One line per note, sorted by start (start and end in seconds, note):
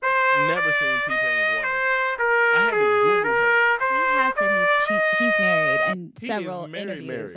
0.02 0.55 C5
0.55 1.09 D5
1.09 1.63 D#5
1.63 2.17 C5
2.18 2.71 A#4
2.71 3.24 G#4
3.24 3.78 A#4
3.80 4.34 C5
4.36 4.86 D5
4.86 5.93 D#5